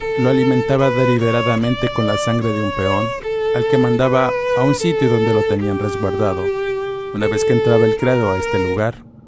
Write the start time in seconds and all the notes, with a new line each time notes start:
0.00 A4
0.78 B4
1.20 C#5
1.61 D5
2.41 C#5
3.23 A4
4.00 B4
4.79 A4
5.60 G4
7.19 A4
7.98 A#4